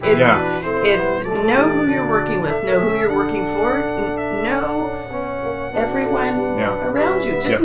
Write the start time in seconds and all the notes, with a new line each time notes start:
0.00 E3 E4 G4 B4
0.32 D4 F#4
0.62 A3 C4 E4 C5
0.90 G3 B3
1.23 F#3 A3 A4 D5
1.54 E3 G4
1.84 D3 D4 F#4
2.46 A3 A4 E5
2.66 A#4
2.77 C#4
3.07 D4 F#5
4.17 E5
4.48 F#5
4.80 C#4
5.10 B3 C#4 C#5
5.43 A#3
5.71 B3 D4 F#4
6.02 A3
6.34 G3 B4
6.65 F#3
6.95 G3 C#4 E5
7.26 B3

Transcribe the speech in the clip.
It's, Yeah. It's know who you're working with, know who you're working for, n- know everyone Yeah. around you. Just. Mm-hmm.